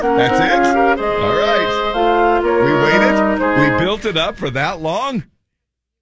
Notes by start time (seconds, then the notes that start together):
0.00 A#3 C#4 A#4 F#5
0.26 C4 D#4
0.48 C#4 F4 G#4 F5
0.72 G4 A#4
0.96 G#3 G#4 C5 D#5
1.93 A3 F4 F5
2.42 A#3 A#4 C#5
2.68 G#3
2.89 G3 D#4 D#5
3.38 G#3 G#4 C5